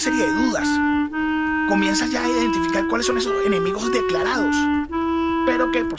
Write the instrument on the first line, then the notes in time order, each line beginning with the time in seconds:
clarinet
0.00 D#4
0.56 D4
1.09 D#4
2.18 E4
2.99 F#4
3.23 G4
3.80 F#4
4.32 D4
4.89 E4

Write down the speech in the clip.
serie de dudas, comienzas ya a identificar cuáles son esos enemigos declarados pero que por